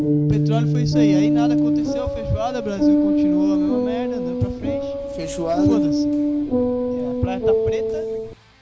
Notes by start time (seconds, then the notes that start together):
0.00 D3
0.91 D4
1.85 C#4
2.78 D4
3.68 B3
4.63 C#4
5.54 D4
6.50 B3
7.41 A3